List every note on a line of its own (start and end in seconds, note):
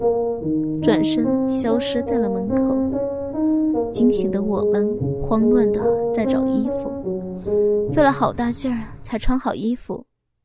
0.00 0.41 A#3
0.41 0.81 D#3
0.81 1.23 D#4
1.23 1.65 C4
1.68 2.06 C#4
2.06 2.48 A#3
2.49 2.91 C4
2.92 3.33 C#4
3.33 3.74 D#4
3.74 3.94 A#3
3.96 4.15 G#3
4.15 4.55 F#3
4.55 4.96 G#3
5.00 5.39 C#3
5.39 5.81 G#3
5.81 6.23 A#3
6.23 6.64 C4
6.64 7.03 C#4
7.03 7.45 F#3
7.45 7.87 G#3
7.88 8.29 C#3